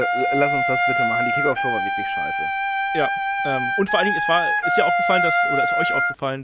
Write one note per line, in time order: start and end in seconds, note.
0.00 1.54 F5
1.55 3.86 G5
3.86 4.62 G#5
4.62 6.14 F5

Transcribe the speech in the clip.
Äh, lass uns das bitte machen. Die Kickoff-Show war wirklich scheiße. Ja, ähm, und vor allen Dingen, es war, ist ja aufgefallen, dass, oder ist euch aufgefallen,